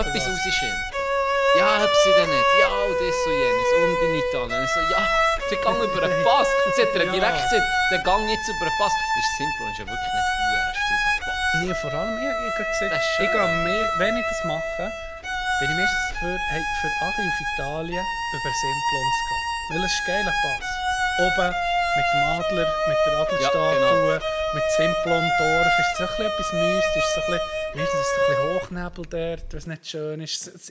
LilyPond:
\new Staff \with { instrumentName = "violin" } { \time 4/4 \tempo 4 = 67 fis''4 cis''4 d''8 cis''8 b'4~ | b'4 e''4 cis''2 | fis''4 a''2 fis''4 | gis''8 fis''8 e''2.~ |
e''4 fis''4 gis''2 | ais''2 gis''4 fis''4 | f''4 dis''4 cis''4 dis''4 | f''4 dis''2 cis''4 | }